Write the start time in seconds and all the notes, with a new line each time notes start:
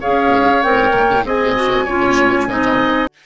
0.00 C#4 G#4 C#5 F5
0.62 C4 A#4 G5
0.90 A#3
1.24 C4 G#4 D#5 G#5
1.55 F#4
1.84 C#4 F4 C#5
2.48 C4 D#4 D#5